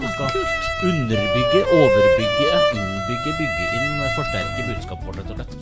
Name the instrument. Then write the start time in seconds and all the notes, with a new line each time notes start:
violin
0.01 E5
1.12 D5
1.64 C5
2.19 D5
2.75 E5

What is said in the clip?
Og skal kult. underbygge, overbygge, innbygge, bygge inn, forsterke budskapet vårt, rett og slett.